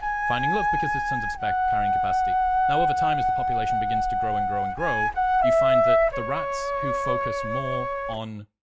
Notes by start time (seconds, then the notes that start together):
0.00 G#5
1.35 F#5
4.77 G#5
5.14 F#5
5.42 E5
6.11 C#5